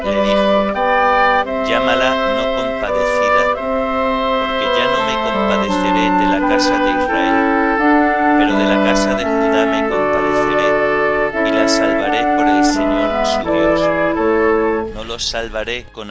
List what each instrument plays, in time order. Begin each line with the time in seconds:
0.00 bassoon G3, clarinet G4, oboe B4, flute D5
0.74 bassoon B3, oboe D5, flute G5
1.43 bassoon C4, oboe C5, flute E5
2.85 bassoon B3, flute D5, oboe D5
3.54 bassoon C4, oboe C5, flute E5
4.62 bassoon B3
4.96 bassoon A3, clarinet A4
5.32 bassoon G3
5.67 bassoon F#3, clarinet D4, flute A5
6.38 bassoon B3, oboe B4, flute G5
7.07 bassoon C#4, clarinet E4, oboe A4
7.77 bassoon D4, clarinet D4, flute F#5
8.48 bassoon G3, oboe B4, flute E5
9.19 bassoon A3, clarinet C#4, oboe A4
9.89 bassoon D3, clarinet F#4, flute D5
11.31 bassoon C#4, clarinet E4, flute E5
12.01 clarinet D4, bassoon D4, flute F#5
12.73 bassoon G#3, oboe B4, flute E5
13.10 clarinet B3
13.42 bassoon E3, clarinet E4, oboe A4, flute D5
13.81 oboe G#4
14.14 bassoon A3, oboe A4, flute C#5